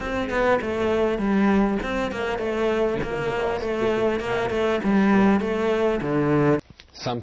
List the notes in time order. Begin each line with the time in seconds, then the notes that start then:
0.00 C4
0.29 B3
0.61 A3
1.18 G3
1.82 C4
2.11 A#3
2.38 A3
3.02 A#3
3.61 A3
4.20 A#3
4.50 A3
4.83 G3
5.40 A3
6.01 D3